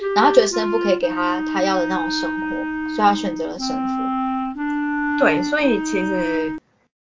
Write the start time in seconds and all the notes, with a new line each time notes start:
0.00 G4
0.50 F4
1.00 D#4
3.57 C4
4.55 D4
5.59 D#4